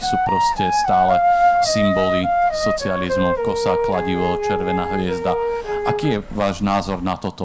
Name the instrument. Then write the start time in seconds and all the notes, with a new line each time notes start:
flute
0.00 F#5
0.26 A#5
0.56 G#5
0.84 F#5
1.09 F5
1.65 D#5
2.22 F5
2.50 D#5
2.78 C#5
3.08 C5
3.36 A#4
3.92 G#4
5.07 A#4
5.64 G#4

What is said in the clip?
sú proste stále symboly socializmu, kosa, kladivo, červená hviezda. Aký je váš názor na toto?